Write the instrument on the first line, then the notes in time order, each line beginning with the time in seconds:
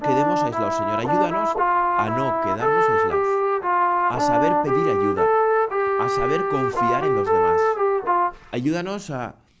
trombone
0.00 D4
0.51 E4
1.06 D4
1.29 E4
1.58 F4
2.07 E4
2.60 A4
3.10 G4
3.62 F4
4.17 D4
4.66 G4
5.16 A4
5.70 G4
6.75 F4
7.00 G4
7.26 A4
7.76 G4
8.06 F4